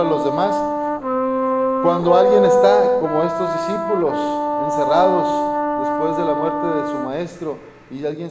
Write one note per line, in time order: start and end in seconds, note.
0.00 1.00 D4
1.00 2.02 C4
2.04 3.03 B3
3.03 4.05 E4
4.07 7.12 D4